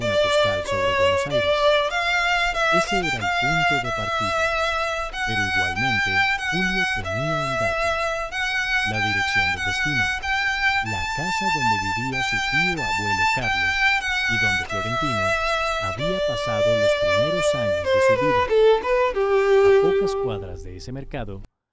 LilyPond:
\new Staff \with { instrumentName = "violin" } { \time 4/4 \tempo 4 = 94 d''4 cis''4 d''4 f''4 | e''8 f''16 g''16 f''4 e''2 | fis''4 g''4 fis''4 e''4~ | e''4 fis''4 g''4 fis''4 |
g''4 a''2 g''4 | a''4 g''4 fis''4 e''4~ | e''4 d''2. | c''8 b'8 a'8 b'8 g'2 | }